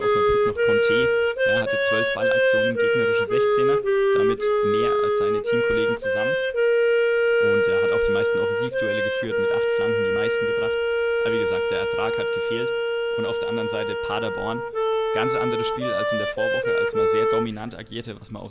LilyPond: \new Staff \with { instrumentName = "clarinet" } { \time 4/4 \tempo 4 = 110 gis'4 ais'4. c''8 cis''4 | c''4 ais'4 gis'4 g'4 | gis'2 ais'4 c''4 | ais'1 |
c''4 ais'2.~ | ais'1~ | ais'2. a'4~ | a'4 d''4 c''8 ais'8 a'4 | }